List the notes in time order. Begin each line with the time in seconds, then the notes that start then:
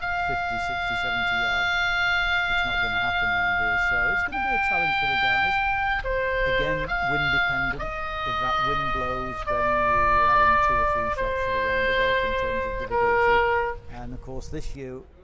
0.00 F5
4.31 G5
6.04 C5
6.87 F5
7.78 D#5
9.46 D5
11.16 C5
12.90 A#4